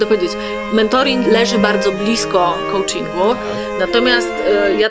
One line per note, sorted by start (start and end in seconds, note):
0.00 0.98 G#3
0.00 0.97 G#4
0.00 0.98 C5
0.00 3.87 D#5
0.98 1.92 G3
0.98 1.47 A#4
0.98 1.91 A#4
1.47 1.95 C5
1.91 2.88 D#3
1.91 2.40 G#4
1.91 2.89 C#5
2.44 2.92 G4
2.89 3.86 G#3
2.89 3.84 G#4
2.89 4.82 C5
3.84 4.82 A3
3.84 4.32 F4
3.84 4.82 F5
4.36 4.82 D#4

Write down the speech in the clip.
to powiedzieć, mentoring leży bardzo blisko coachingu, tak. natomiast e, ja